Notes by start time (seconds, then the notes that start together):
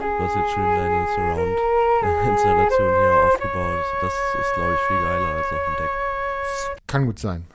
0.00 G#4
1.36 A#4
2.02 G#4
2.70 C5
3.39 C#5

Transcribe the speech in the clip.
Du hast jetzt schön deine Surround Installation hier aufgebaut. Das ist, glaube ich, viel geiler als auf dem Deck. Das kann gut sein.